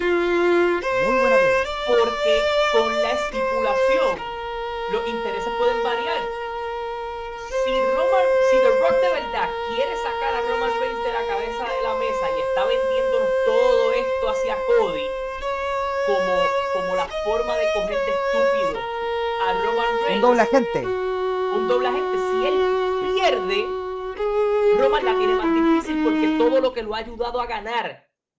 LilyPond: \new Staff \with { instrumentName = "violin" } { \time 4/4 \tempo 4 = 72 f'4 c''4 d''2 | c''4 ais'2.~ | ais'4 c''2 ais'4~ | ais'2 c''2~ |
c''2~ c''8 cis''4.~ | cis''8 dis''4 cis''4 ais'4.~ | ais'4 fis'2.~ | fis'4 gis'4 fis'8 e'8 dis'4 | }